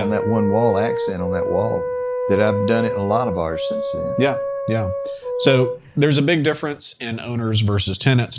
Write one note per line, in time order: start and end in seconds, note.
0.00 1.15 A#4
1.16 3.47 B4
3.48 5.21 C#5
5.22 5.80 B4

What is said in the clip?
on that one wall accent on that wall that I've done it in a lot of ours since then. Yeah, yeah. So there's a big difference in owners versus tenants.